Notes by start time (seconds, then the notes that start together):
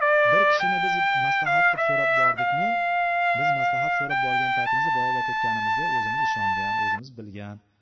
0.00 D5
0.59 G5
1.45 F5
1.76 E5
2.37 F5
4.09 G5
4.66 A5